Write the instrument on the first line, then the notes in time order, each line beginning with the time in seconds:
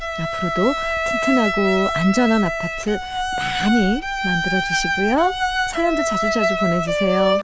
violin
0.00 E5
2.87 F#5
4.01 G5
5.17 F#5
5.74 E5
6.87 D5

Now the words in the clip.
앞으로도 튼튼하고 안전한 아파트 많이 만들어 주시고요. 사연도 자주자주 보내주세요.